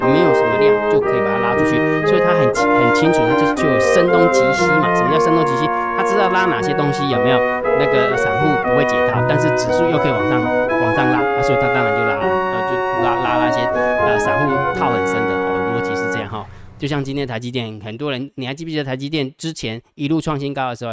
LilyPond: <<
  \new Staff \with { instrumentName = "trumpet" } { \time 4/4 \tempo 4 = 118 c''2 dis''2~ | dis''4 f''4 g''4 dis''4 | f''4. dis''8 cis''2~ | cis''2 dis''4 e''4 |
fis''4 dis''4 b'4 fis''4~ | fis''4 gis''4 f''2 | ais''2. gis''4~ | gis''8 fis''2.~ fis''8 | }
  \new Staff \with { instrumentName = "horn" } { \time 4/4 g'4 gis'4 ais'2 | c''4 ais'2 c''4~ | c''4 ais'8 a'8 ais'2~ | ais'2 b'2 |
cis''8 ais'8 b'4 fis'4 b'4~ | b'2 cis''2~ | cis''2 dis''2~ | dis''8 cis''16 b'16 ais'2. | }
  \new Staff \with { instrumentName = "trombone" } { \time 4/4 dis'2 g'2 | gis'4 f'4 dis'8 f'8 g'4 | c'4 f'2.~ | f'4 fis'2 gis'4 |
fis'2 dis'4. e'8 | fis'8 dis'8 e'8 fis'8 gis'2 | fis'2.~ fis'8 f'16 dis'16 | f'4 cis'2. | }
  \new Staff \with { instrumentName = "tuba" } { \time 4/4 c'8 ais8 gis4 g4 dis4 | gis4 d'4 dis'8 d'8 c'8 ais8 | a8 g8 f4 ais2~ | ais4 fis4 b4 ais8 gis8 |
ais8 fis8 b4 b,4 b8 cis'8 | dis'8 b8 e'8 dis'8 cis'2 | fis4 fis'8 f'8 dis'8 cis'8 b8 gis8 | cis'8 cis8 fis2. | }
>>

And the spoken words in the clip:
没有什么量就可以把它拉出去，所以他很清很清楚，他就是就声东击西嘛。什么叫声东击西？他知道拉哪些东西有没有？那个散户不会解套，但是指数又可以往上往上拉啊，所以他当然就拉了，呃，就拉拉那些啊散户套很深的，好逻辑是这样哈。就像今天台积电，很多人你还记不记得台积电之前一路创新高的时候？